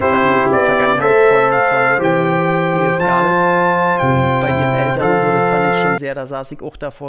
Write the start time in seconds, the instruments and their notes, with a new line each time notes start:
0.00 tuba C4, trombone E4, horn G4, trumpet C5
0.52 tuba B3, trumpet D5
1.00 tuba A3, trombone A4, horn C5, trumpet E5
1.51 trumpet F5
1.98 tuba E3, trombone G4, trumpet G5
2.98 tuba F3, trombone F4, trumpet A5
3.98 tuba C3, trumpet G5
4.47 trombone E4
4.99 tuba F3, trombone A4, trumpet F5